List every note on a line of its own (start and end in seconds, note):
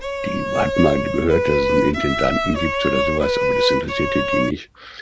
0.00 1.28 C#5
1.28 1.93 B4
1.93 2.54 E5
2.54 3.19 C#5
3.19 3.83 B4
3.88 4.50 C#5